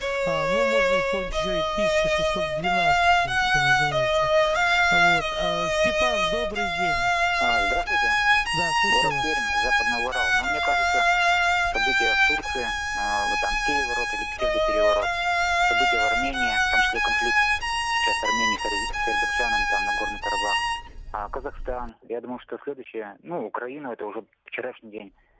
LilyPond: \new Staff \with { instrumentName = "violin" } { \time 4/4 \tempo 4 = 92 cis''2 dis''2 | f''4 fis''4 dis''4 f''4 | dis''2 f''2 | gis''4 ais''4 gis''4. fis''8 |
f''2 g''4 gis''4~ | gis''2 dis''4 f''4~ | f''4 fis''4 gis''4 ais''4 | b''8 ais''8 gis''2 ais''4 | }